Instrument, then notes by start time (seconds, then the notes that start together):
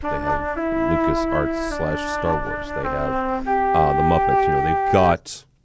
flute
0.02 D4
0.56 E4
1.71 D4
2.83 C4
3.45 G4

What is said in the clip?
They have Lucas Arts slash Star Wars. They have uh, the Muppets. You know, they've got